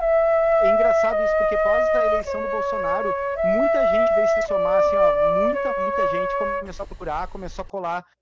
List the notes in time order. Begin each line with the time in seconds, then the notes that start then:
0.00 E5
1.10 D#5
2.25 C#5
3.36 E5
4.47 D5
5.54 C#5